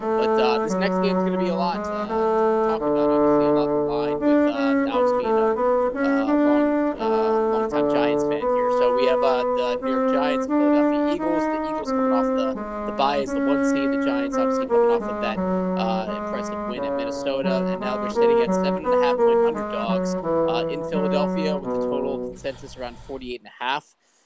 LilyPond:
\new Staff \with { instrumentName = "bassoon" } { \time 4/4 \tempo 4 = 86 a4 fis4. gis8 a4 | d2 d'8 cis'8 b8 a8 | b8 cis'8 d'4 a4 d4 | b2 c'4 d'4 |
dis'4 c'4 gis4 cis'4~ | cis'8 c'8 ais8 gis8 fis4 gis4 | cis4 fis8 gis8 ais8 fis8 b8 ais8 | gis8 fis8 e4 fis4 b,4 | }